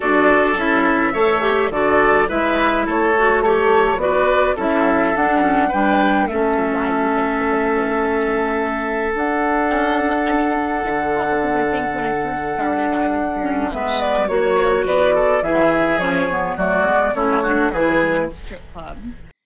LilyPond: <<
  \new Staff \with { instrumentName = "flute" } { \time 4/4 \tempo 4 = 105 d''4 e''2 d''4 | e''4 cis''4 a'4 d''4 | e''4 fis''4 g''4 e''4~ | e''1 |
fis''1~ | fis''1 | e''8 d''8 cis''4 d''4 e''4 | cis''4 d''4 cis''4 b'4 | }
  \new Staff \with { instrumentName = "oboe" } { \time 4/4 a'2 cis''4 a'4 | b'4 a'4 cis''4 b'4 | a'2 b'4 a'4~ | a'1~ |
a'1~ | a'1 | b'4 cis''4 b'8 a'8 gis'4~ | gis'4 fis'4 e'8 fis'8 gis'4 | }
  \new Staff \with { instrumentName = "clarinet" } { \time 4/4 fis'4 e'4 a'8 g'8 fis'4 | e'4. fis'8 g'4 fis'4 | e'4 d'8 cis'8 d'4 cis'4~ | cis'1 |
d'1~ | d'2.~ d'8 cis'8 | b4 fis'2 e'4 | cis'8 b8 a8 b8 cis'8 d'8 e'4 | }
  \new Staff \with { instrumentName = "bassoon" } { \time 4/4 d'4 cis'4 a4 d4 | gis4 a2 b4 | cis'4 d'4 g4 a4~ | a1 |
d'2. d4~ | d2 d'2 | gis4 ais4 b4 e4 | f4 fis8 gis8 a4 e4 | }
>>